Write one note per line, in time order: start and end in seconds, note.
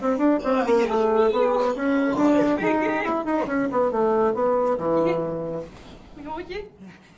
0.00 0.17 C4
0.17 0.39 D4
0.43 0.65 C4
0.65 0.87 A#3
0.87 1.31 A3
1.31 1.75 B3
1.75 2.16 C#4
2.16 2.59 D4
2.60 3.04 D#4
3.04 3.25 E4
3.25 3.46 D#4
3.46 3.68 C#4
3.71 3.91 B3
3.91 4.34 A3
4.34 4.77 B3
4.77 5.64 E3